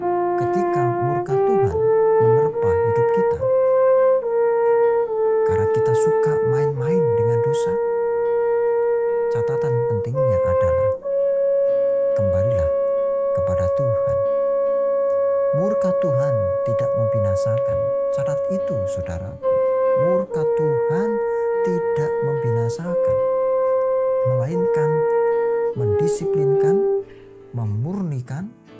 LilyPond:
\new Staff \with { instrumentName = "horn" } { \time 4/4 \tempo 4 = 71 f'4. g'8 a'4 ais'4 | c''4 ais'4 a'2 | ais'1 | c''4 cis''2.~ |
cis''1~ | cis''2. c''4 | ais'2. c''4~ | c''4 ais'4. gis'8 g'4 | }